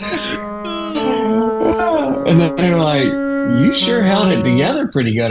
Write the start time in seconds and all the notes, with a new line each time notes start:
0.00 G#3
0.94 A3
1.91 C#3
2.87 C#4
3.80 F#3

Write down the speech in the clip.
and then they were like, you sure held it together pretty good.